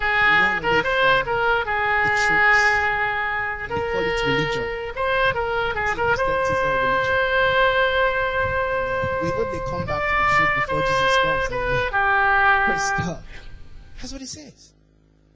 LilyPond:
\new Staff \with { instrumentName = "oboe" } { \time 4/4 \tempo 4 = 146 gis'4. ais'8 c''4 ais'4 | gis'1~ | gis'4 ais'2. | c''4 ais'4 gis'8 ais'8 c''4~ |
c''1~ | c''1 | d''2 c''2 | b'4 g'2. | }